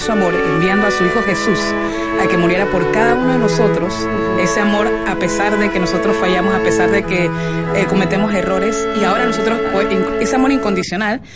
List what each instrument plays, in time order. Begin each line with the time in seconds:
0.00 cello D4 F#4, viola A4, oboe D5
0.30 cello C#4
0.63 cello B3, viola B4
0.96 cello A3
1.27 cello G#3 E4
1.91 cello A3, viola A4, oboe C#5
2.54 cello D3 F#4, oboe B4
3.18 cello E3 E4, viola G#4
3.82 cello A2, viola A4, oboe C#5
4.45 cello A3
5.08 cello G#3, oboe B4, viola B4
5.72 cello A3, oboe C#5
6.04 viola A4
6.22 viola G#4
6.39 cello A2, viola A4
7.01 cello E3, viola G#4, oboe B4
7.64 cello B3, oboe E5
8.30 cello A3 C#4, viola A4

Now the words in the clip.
su amor, enviando a su hijo Jesús a que muriera por cada uno de nosotros. Ese amor, a pesar de que nosotros fallamos, a pesar de que eh, cometemos errores, y ahora nosotros, ese amor incondicional,